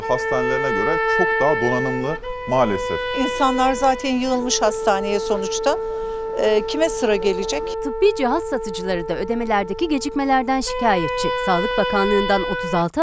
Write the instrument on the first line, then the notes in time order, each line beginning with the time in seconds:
oboe
0.00 A4
2.22 B4
4.39 A4
10.66 B4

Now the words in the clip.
hastanelerine göre çok daha donanımlı maalesef. İnsanlar zaten yığılmış hastaneye sonuçta. E, kime sıra gelecek? Tıbbi cihaz satıcıları da ödemelerdeki gecikmelerden şikayetçi. Sağlık Bakanlığı'ndan 36